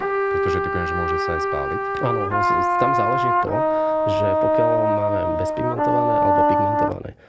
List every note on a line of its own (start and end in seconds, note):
0.00 2.31 G4
2.31 3.46 F4
3.46 5.76 D#4
5.76 6.91 D4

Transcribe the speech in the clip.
pretože ty poviem, že môže sa aj spáliť. Áno, tam záleží to, že pokiaľ máme bezpigmentované alebo pigmentované.